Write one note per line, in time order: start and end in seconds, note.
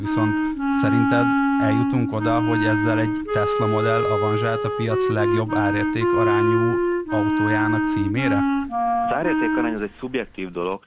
0.00 0.54 D#4
0.55 2.16 C#4
2.16 3.24 D#4
3.25 4.87 G#4
4.87 5.14 F#4
5.15 5.42 F4
5.45 5.97 D#4
5.97 7.04 F4
7.04 8.12 D#4
8.12 8.66 C#4
8.67 9.19 A#3
9.19 9.73 D#4